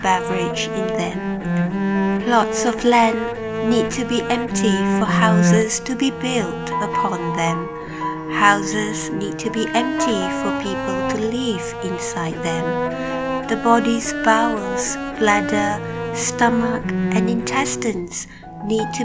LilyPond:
\new Staff \with { instrumentName = "cello" } { \time 4/4 \tempo 4 = 107 ais4 a4 g8 f8 g4 | a4 ais4 a4 ais4 | g4 f4 ais2~ | ais2 dis2~ |
dis4 dis'4 cis'4 c'4 | ais2 b4 c'4 | cis'4 d'4 b8 cis'8 d'4 | ais4 b4 fis4 b,4 | }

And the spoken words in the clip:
beverage in them. Plots of land need to be empty for houses to be built upon them. Houses need to be empty for people to live inside them. The body's bowels, bladder, stomach, and intestines need to